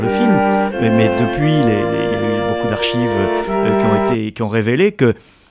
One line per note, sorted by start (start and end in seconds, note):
0.00 0.71 G3
0.00 0.71 D4
0.00 0.69 G4
0.00 0.70 A#4
0.70 1.38 A3
0.70 1.38 C4
0.70 2.76 F4
0.70 1.38 C5
1.38 2.76 A#3
1.38 3.09 A#3
1.38 3.45 D5
2.76 3.45 F4
2.76 4.14 A#4
3.09 3.43 A3
3.45 4.15 G3
3.45 4.14 G4
3.45 4.15 E5